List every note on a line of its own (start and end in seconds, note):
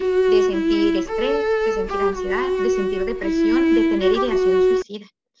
0.00 0.52 F#4
0.52 1.05 E4
1.07 1.88 A4
1.89 2.13 G4
2.13 3.20 F#4
3.22 4.00 E4
4.00 4.14 F#4
4.15 4.28 G4
4.28 4.81 F#4